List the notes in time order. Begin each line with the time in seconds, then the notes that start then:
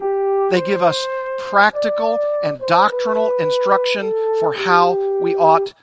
0.00 G4
0.54 C5
1.73 D5
2.60 C5
2.88 B4
4.00 A4
4.55 G4